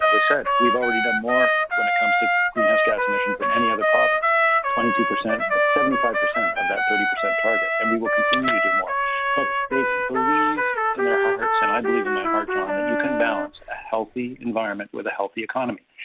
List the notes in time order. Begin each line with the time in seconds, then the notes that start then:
0.00 D#5
0.44 C#5
0.81 F#5
1.27 D#5
1.70 F5
2.55 D#5
2.96 B4
3.40 C#5
3.80 D#5
4.21 E5
4.63 C#5
5.28 D5
5.39 E5
5.49 D5
5.91 C#5
6.13 D5
6.33 E5
6.55 G5
6.75 F#5
7.16 E5
8.04 D5
8.43 E5
8.87 C#5
9.70 B4
10.14 A4
10.56 B4
10.75 A4
10.98 G4
11.40 A4
11.83 G4
12.04 F#4
12.23 E4
12.48 F#4
12.67 D4